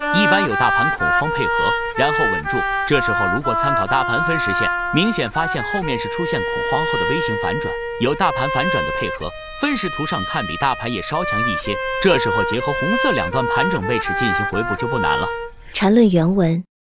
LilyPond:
\new Staff \with { instrumentName = "oboe" } { \time 4/4 \tempo 4 = 124 d'4 g'4 f'8 ais'4. | a'4 g'4 f'4 e'4 | f'2. fis'8 gis'8 | ais'1~ |
ais'4 c''2 dis''4~ | dis''2. d''4 | c''4 ais'4 c''4. ais'8~ | ais'8 a'8 g'4 f'8 ais'4. | }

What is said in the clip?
一般有大盘恐慌配合，然后稳住。这时候如果参考大盘分时线，明显发现后面是出现恐慌后的微型反转，有大盘反转的配合。分时图上看比大盘也稍强一些，这时候结合红色两段盘整位置进行回补就不难了。缠论原文，